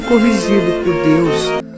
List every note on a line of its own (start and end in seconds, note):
0.00 0.82 A3
0.00 0.40 C4
0.00 0.84 C5
0.00 0.40 F5
0.40 1.20 F4
0.40 0.81 D#5
0.85 1.24 A#3
0.85 1.23 A#4
0.85 1.25 C#5
1.22 1.41 C4
1.22 1.60 F#4
1.22 1.43 A4
1.22 1.60 D#5
1.41 1.60 A#3
1.41 1.60 A#4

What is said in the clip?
corrigido por Deus,